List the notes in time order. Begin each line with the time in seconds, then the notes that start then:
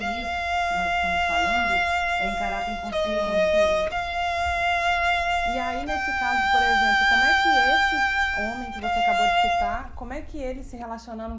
0.00 F5
2.92 D#5
3.91 F5
5.86 G5
8.82 F5